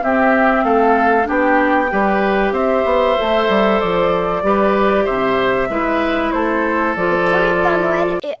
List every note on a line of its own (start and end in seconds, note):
0.00 1.23 C4
0.00 0.64 C4
0.00 0.64 G4
0.00 0.64 E5
0.64 1.27 A3
0.64 1.27 A4
0.64 1.27 F5
1.23 1.92 B3
1.23 1.86 D4
1.23 1.91 G4
1.23 2.54 G5
1.90 2.51 G3
1.90 3.17 G4
1.90 2.53 B4
2.51 2.83 C4
2.51 4.42 C5
2.51 3.80 E5
2.85 3.16 B3
3.17 3.49 A3
3.17 4.42 A4
3.49 3.80 G3
3.80 4.43 F3
3.80 5.06 D5
4.42 5.06 G3
4.42 5.69 G4
4.42 5.04 B4
5.04 5.69 C3
5.04 5.67 C5
5.04 6.31 E5
5.69 6.32 G#3
5.69 6.96 E4
5.69 6.33 B4
6.31 6.96 A3
6.31 8.20 A4
6.31 6.94 C5
6.95 8.20 F3
6.95 8.20 F4
6.95 8.20 D5